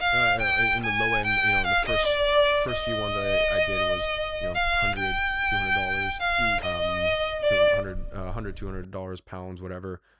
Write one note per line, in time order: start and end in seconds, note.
0.00 0.39 F5
0.39 0.80 G5
0.82 1.23 G#5
1.23 1.64 G5
1.64 1.84 F5
1.86 2.05 D#5
2.05 2.67 D5
2.68 4.54 D#5
4.54 4.95 F5
4.95 6.19 G5
6.19 6.60 F5
6.62 7.42 D#5
7.42 7.83 D5